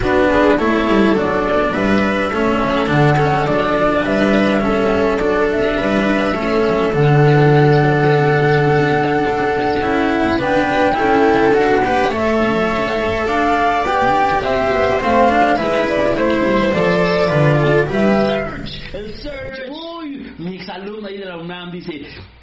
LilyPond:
<<
  \new Staff \with { instrumentName = "flute" } { \time 4/4 \tempo 4 = 104 b'4 cis''4 d''4 e''4~ | e''4 fis''4 d''4 e''4~ | e''4 d''8 e''2~ e''8 | fis''1~ |
fis''2 g''2 | fis''4 e''2 f''4 | g''4 e''4 f''4 e''8 d''8 | c''4 d''2 e''4 | }
  \new Staff \with { instrumentName = "viola" } { \time 4/4 fis'8 gis'8 a'2 b'4 | a'2. b'4 | a'2 b'4 a'4~ | a'1~ |
a'2 b'4 a'4~ | a'8 b'8 cis''2 d''4~ | d''4 c''2 b'4 | c''2 b'8 a'8 b'4 | }
  \new Staff \with { instrumentName = "cello" } { \time 4/4 d'4 e'4 d'2 | cis'4 d'8 cis'8 d'2 | cis'4 d'2 cis'4 | d'1~ |
d'4 e'4 d'4 e'4 | fis'8 g'8 a'2. | g'2 c'8 d'8 e'4~ | e'4 a'4 f'4 g'4 | }
  \new Staff \with { instrumentName = "double bass" } { \time 4/4 b4 a8 g8 fis4 g4 | a4 d4 fis4 g4~ | g4 fis4 g4 a4 | d1 |
d'4 cis'4 b4 cis'4 | d'4 a2 d'4 | b4 c'8 b8 a4 gis4 | a8 g8 f4 d4 g4 | }
>>